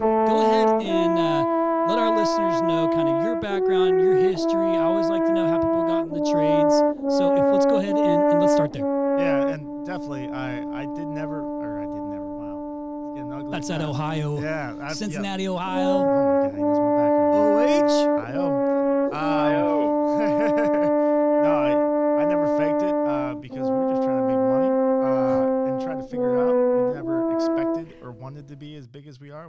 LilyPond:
\new Staff \with { instrumentName = "horn" } { \time 4/4 \tempo 4 = 69 a4 e'2. | fis'4 e'2 d'4 | cis'4 d'4 cis'4 d'4~ | d'1~ |
d'2 cis'4 d'4~ | d'4 cis'4 d'2~ | d'2. c'4~ | c'2 b4 e'4 | }